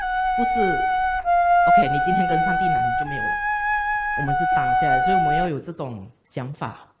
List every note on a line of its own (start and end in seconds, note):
0.00 1.21 F#5
1.23 1.83 F5
1.83 3.04 F#5
3.04 4.25 G#5
4.25 5.46 F#5